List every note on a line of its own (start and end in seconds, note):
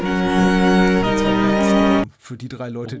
0.00 1.02 F#3
0.00 1.05 C#4
0.00 2.03 A#4
0.00 1.02 F#5
1.02 2.03 G3
1.02 1.56 D#4
1.02 2.04 D#5
1.57 2.04 C#4